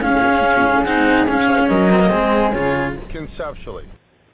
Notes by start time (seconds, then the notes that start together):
0.00 C#4 G#4 F5
0.84 C4 D#4 F#5
1.27 C#4 F5
1.68 F#3 A#4 D#5
1.91 C4
1.99 A#3
2.09 G#3 C4 G#4
2.51 C#3 F4 C#5